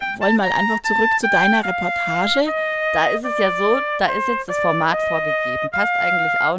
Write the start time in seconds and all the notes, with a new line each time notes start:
0.00 G5
0.21 A5
0.42 A#5
0.83 A5
1.22 G5
1.63 F5
2.46 D#5
3.23 D5
4.06 C5
4.48 D5
4.91 D#5
5.71 F5